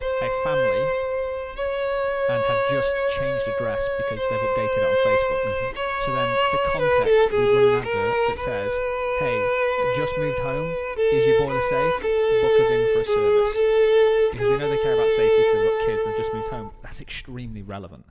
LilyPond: \new Staff \with { instrumentName = "violin" } { \time 4/4 \tempo 4 = 115 c''2. cis''4~ | cis''1 | c''2. cis''4~ | cis''4 b'8 a'8 gis'4 ais'4 |
b'1~ | b'4 a'4 b'4 a'4~ | a'4 gis'4 a'4. gis'8 | a'1 | }